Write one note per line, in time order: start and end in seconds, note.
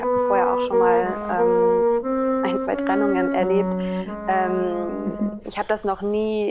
0.00 0.67 B3
0.70 1.02 A#3
1.02 1.36 G#3
1.36 2.01 A#3
2.01 2.69 C4
2.71 3.39 C#4
3.39 4.05 F#3
4.05 5.40 G#3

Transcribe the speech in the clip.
habe vorher auch schon mal ähm, ein, zwei Trennungen erlebt. Ähm, mhm. Ich habe das noch nie